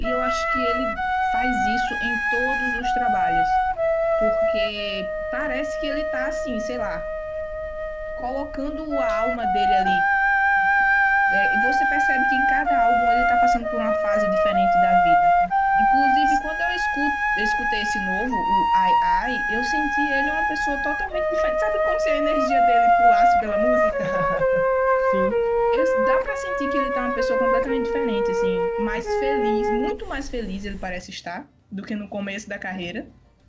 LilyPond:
\new Staff \with { instrumentName = "flute" } { \time 4/4 \tempo 4 = 64 e''4 fis''4 gis''4 fis''4 | e''4 dis''2.~ | dis''4. e''8 fis''8 g''4.~ | g''4. f''4 dis''4 f''8~ |
f''8 g''4 gis''2 ais''8~ | ais''8 gis''2 dis''4. | f''4 dis''8 cis''8 c''4 ais'8 c''8 | cis''4 c''8 ais'4. gis'4 | }